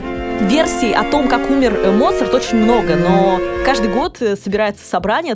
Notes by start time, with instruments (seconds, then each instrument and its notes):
0.00 cello A3, viola C4, violin F4 F5
0.81 cello A#3, viola C#4
1.23 cello C#4, violin G4
1.63 cello C4, viola F#4, violin A4 D#5
2.04 cello A#3, violin A#4
2.42 cello A3, viola F4, violin C5 F5
2.85 cello F3, violin D#5
3.24 cello A#3, violin C#5
3.64 violin A#4